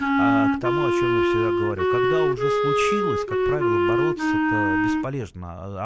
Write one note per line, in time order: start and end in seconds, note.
0.00 0.58 C#4
0.62 1.75 F4
1.75 2.35 F#4
2.37 3.26 G#4
3.27 3.57 F#4
3.57 4.15 F4
4.15 5.04 D#4